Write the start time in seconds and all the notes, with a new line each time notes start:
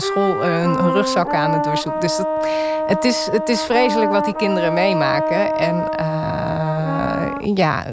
0.00 G4
0.62 C4
1.26 D4
1.84 D#4
3.73 D4
4.34 D#4
6.82 C#4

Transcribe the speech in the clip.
school, hun, rugzakken aan het doorzoeken. Dus dat, het, is, het is vreselijk wat die kinderen meemaken. En ja,